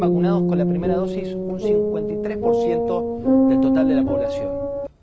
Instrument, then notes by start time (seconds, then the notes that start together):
tuba
0.00 F3
0.83 F#3
1.61 G#3
2.42 A#3
3.24 C4
4.06 C#4